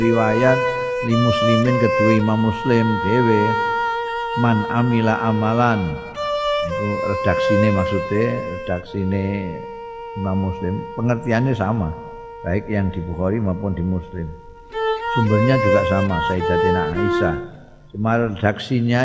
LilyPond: \new Staff \with { instrumentName = "violin" } { \time 4/4 \tempo 4 = 110 b'2 d''4 c''4 | ais'1~ | ais'2.~ ais'16 d''8.~ | d''16 c''2.~ c''8.~ |
c''16 ais'2.~ ais'8.~ | ais'1~ | ais'2. a'8 ais'8 | c''4. ais'8 a'4 f'4 | }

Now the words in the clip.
riwayat li Muslimin kedua Imam Muslim dhewe. Man amila amalan. Iku redaksine maksude redaksine Imam Muslim. Pengertiannya sama baik yang di Bukhari maupun di Muslim. Sumbernya juga sama, Sayyidatina Aisyah. Cuma redaksinya